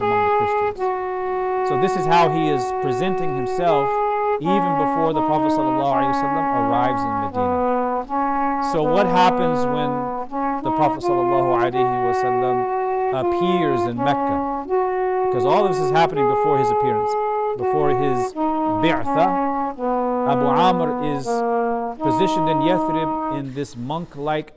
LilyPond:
\new Staff \with { instrumentName = "saxophone" } { \time 4/4 \tempo 4 = 82 gis'4 fis'2.~ | fis'4 gis'4 cis'4 dis'4 | cis'2 b4 cis'4 | b2 cis'8 dis'8 f'4 |
fis'2 f'4 cis'4 | fis'2 gis'2 | fis'4 dis'4 cis'4 b4~ | b4 ais4 dis'2 | }